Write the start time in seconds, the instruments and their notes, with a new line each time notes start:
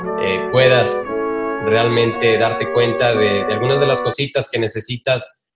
0.00 tuba F#3, trombone A3, horn F#4, trumpet D5
0.52 tuba G#3, trombone B3
1.04 tuba A3, trombone C#4, horn E4, trumpet C#5
1.56 horn A4
2.11 tuba A#3, trombone F#4, horn C#5
2.62 trombone G4
3.12 tuba B3, trombone F#4, trumpet D5
3.62 horn B4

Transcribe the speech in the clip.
eh, puedas realmente darte cuenta de, algunas de las cositas que necesitas